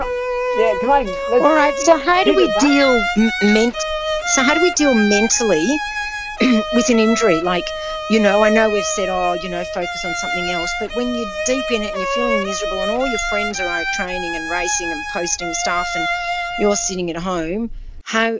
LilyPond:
\new Staff \with { instrumentName = "violin" } { \time 4/4 \tempo 4 = 113 b'2 cis''2 | dis''4 f''4 fis''4 dis''4 | f''4 g''4 gis''2 | dis''4 e''4 dis''2~ |
dis''2~ dis''8 f''4.~ | f''8 dis''2 cis''4 dis''8~ | dis''8 f''4 g''4 gis''4.~ | gis''4 f''2. | }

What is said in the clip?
true. I- Yeah. Can I? Let's, All right. So how do we deal ment? So how do we deal mentally with an injury? Like, you know, I know we've said, oh, you know, focus on something else, but when you're deep in it and you're feeling miserable, and all your friends are out training and racing and posting stuff, and you're sitting at home, how